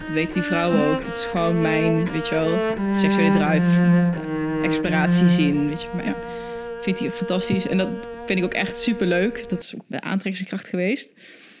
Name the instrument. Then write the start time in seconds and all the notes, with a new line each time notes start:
cello
0.00 D#4
0.34 D4
0.67 C4
1.02 A#3
1.37 A3
2.09 A#3
2.42 A3
2.77 G3
3.44 F3
4.15 D#3
4.85 F3
5.52 A#3